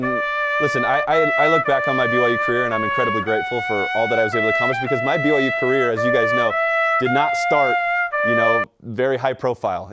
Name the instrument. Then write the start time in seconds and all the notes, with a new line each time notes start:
trumpet
0.01 D5
1.10 E5
1.64 D5
2.70 C#5
3.26 F#5
4.32 E5
4.72 G5
4.86 E5
5.96 D5
6.49 E5
7.04 F5
8.11 D5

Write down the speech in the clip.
And listen, I, I, I look back on my BYU career and I'm incredibly grateful for all that I was able to accomplish because my BYU career, as you guys know, did not start, you know, very high profile.